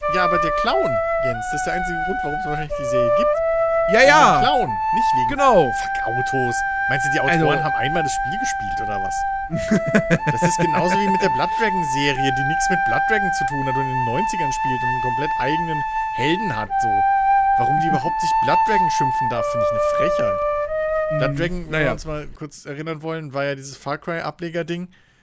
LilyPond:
\new Staff \with { instrumentName = "flute" } { \time 4/4 \tempo 4 = 90 d''4 e''4 fis''2 | d''4 e''4 fis''4 a''4 | g''1~ | g''2~ g''16 e''4 a''8.~ |
a''2~ a''16 g''4.~ g''16~ | g''16 a''2.~ a''8.~ | a''4 g''2 a''4~ | a''4 d''2 dis''4 | }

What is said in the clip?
Ja, aber der Clown, Jens, das ist der einzige Grund, warum es wahrscheinlich die Serie gibt. Ja, Wegen ja. Clown, nicht wegen. Genau. Fuck, Autos. Meinst du, die Autoren Also- haben einmal das Spiel gespielt oder was? Das ist genauso wie mit der Blood Dragon-Serie, die nichts mit Blood Dragon zu tun hat und in den 90ern spielt und einen komplett eigenen Helden hat, so. Warum die überhaupt sich Blood Dragon schimpfen darf, finde ich eine Frechheit. Blood Dragon, wenn wir naja. uns mal kurz erinnern wollen, war ja dieses Far Cry-Ableger-Ding,